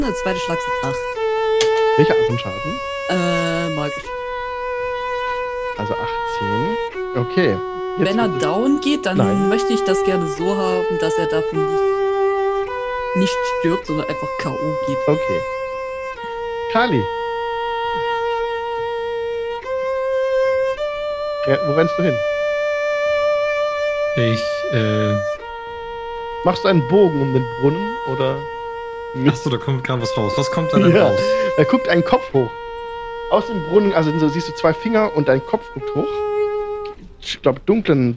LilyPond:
\new Staff \with { instrumentName = "violin" } { \time 4/4 \tempo 4 = 52 b'4 a'4 cis''4. b'8~ | b'4 ais'4 fis'2 | g'4 a'4 g'4 b'4 | c''2 ais'2~ |
ais'4 c''4 d''2~ | d''2 ais'2~ | ais'2 c''2 | ais'2. gis'4 | }